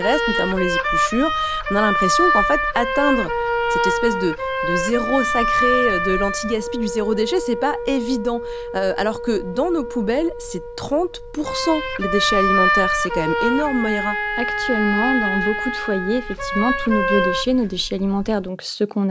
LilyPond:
\new Staff \with { instrumentName = "oboe" } { \time 4/4 \tempo 4 = 110 ais'4 c''8 d''8 dis''4 d''4~ | d''4 c''4 ais'2 | c''4 d''2. | ais'1~ |
ais'1~ | ais'4 c''4 d''2 | ais'4 gis'2.~ | gis'2 cis''4 c''4 | }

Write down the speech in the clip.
restent, notamment les épluchures. On a l'impression qu'en fait atteindre cette espèce de, de zéro sacré, de l'anti-gaspi, du zéro déchet, c'est pas évident. alors que dans nos poubelles, c'est 30% les déchets alimentaires. C'est quand même énorme, Moira. Actuellement, dans beaucoup de foyers, effectivement, tous nos biodéchets, nos déchets alimentaires, donc ceux qu'on